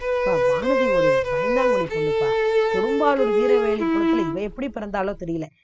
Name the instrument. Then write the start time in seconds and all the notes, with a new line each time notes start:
violin
0.00 B4
0.62 C5
1.23 B4
1.89 A4
3.16 G#4
3.79 E4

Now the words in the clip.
அப்பா வானதி ஒரு பயந்தாங்குழி பொண்ணுப்பா. கொடும்பாலூர் வீரவேளிர் குளத்துல இவ எப்படி பிறந்தாலோ தெரியல.